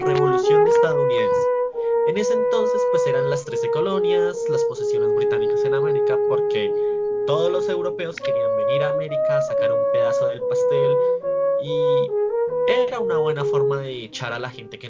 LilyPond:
\new Staff \with { instrumentName = "horn" } { \time 4/4 \tempo 4 = 139 fis'4 gis'8 ais'8 b'2 | ais'4 b'2. | ais'4 gis'4 ais'4 gis'4~ | gis'1~ |
gis'2. cis''4~ | cis''4 dis''4 cis''2 | b'2 cis''4 b'4 | gis'8 ais'8 b'4 ais'4 gis'4 | }